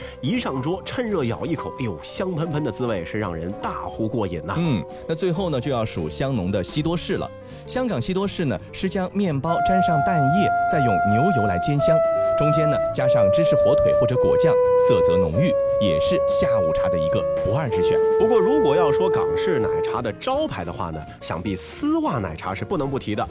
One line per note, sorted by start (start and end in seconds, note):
0.00 9.41 C5
9.45 11.78 F5
11.78 12.96 E5
12.97 14.13 D5
14.13 15.30 B4
15.33 17.68 C#5
17.68 20.03 A4